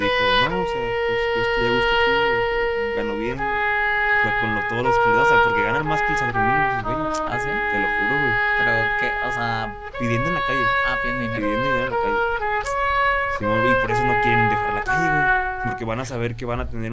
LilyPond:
\new Staff \with { instrumentName = "oboe" } { \time 4/4 \tempo 4 = 121 b'4 ais'2.~ | ais'2~ ais'8. gis'4~ gis'16~ | gis'4.~ gis'16 ais'2 gis'16~ | gis'8. g'4 dis'4 gis'4~ gis'16~ |
gis'1 | cis''2. c''4 | ais'4 gis'8 cis''4. c''4 | gis'2 fis'2 | }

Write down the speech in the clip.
dijo, no, o sea, pues yo estoy de gusto aquí, de que gano bien. O sea, con lo, todos los que le dan, o sea, porque ganan más que el salario mínimo esos güeyes. ¿Ah, sí? Te lo juro, güey. Pero que, o sea... Pidiendo en la calle. Ah, pidiendo dinero. Pidiendo dinero en la calle. Simón, y por eso no quieren dejar la calle, güey. Porque van a saber que van a tener